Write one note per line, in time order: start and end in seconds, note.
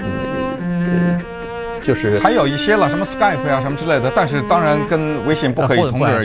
0.00 0.58 C4
0.58 1.20 F3
1.21 1.82 A#3
1.83 2.44 D#4
2.47 3.05 D4
3.05 3.66 C4
3.70 4.30 A#3
4.30 4.88 G#3
4.88 5.50 A#3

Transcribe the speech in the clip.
嗯，呃，就是还有一些了，什么 Skype 啊，什么之类的。但是当然跟微信不可以同日而语。